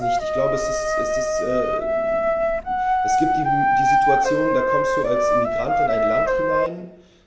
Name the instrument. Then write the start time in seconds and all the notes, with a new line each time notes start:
flute
0.00 F5
0.19 D#5
1.79 E5
2.63 F#5
3.43 G5
4.25 C5
5.03 D5
5.44 E5
5.67 F5
5.87 E5
6.26 C5